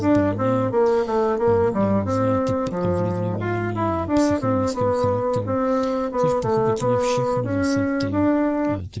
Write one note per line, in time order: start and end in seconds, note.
0.00 0.34 D4
0.37 0.71 C4
0.71 1.05 A#3
1.06 1.38 A3
1.38 1.72 A#3
1.73 2.04 G3
2.04 2.70 C4
2.70 3.38 F3
3.39 3.73 F4
3.74 4.07 E4
4.07 4.40 D4
4.40 4.73 C4
4.73 5.41 B3
5.45 6.11 C4
6.11 6.42 B3
6.42 6.76 A3
6.79 7.43 B3
7.43 8.11 C#4
8.11 8.78 D4